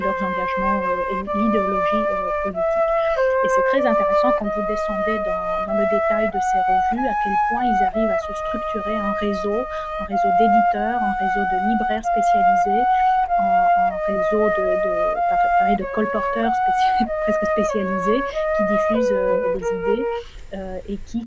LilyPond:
\new Staff \with { instrumentName = "flute" } { \time 4/4 \tempo 4 = 95 c''2 d''2 | e''4 c''4 d''4 dis''4~ | dis''4 e''4 fis''4 gis''4 | fis''8 e''8 dis''2. |
f''4 fis''2 f''4 | fis''4 f''4 dis''2 | f''4 cis''4 fis''4 dis''4 | cis''4 dis''4 b'4 ais'4 | }